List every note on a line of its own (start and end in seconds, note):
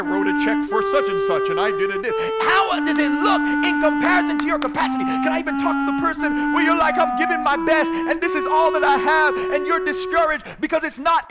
0.00 0.68 D4
0.68 2.04 G4
2.05 2.71 A4
2.71 4.75 D4
4.76 5.43 C4
5.43 6.11 C#4
6.15 6.80 D4
6.80 7.48 B3
7.50 8.18 E4
8.20 10.25 F#4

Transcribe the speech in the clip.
wrote a check for such and such, and I did it this. How does it look in comparison to your capacity? Can I even talk to the person where you're like, I'm giving my best, and this is all that I have, and you're discouraged because it's not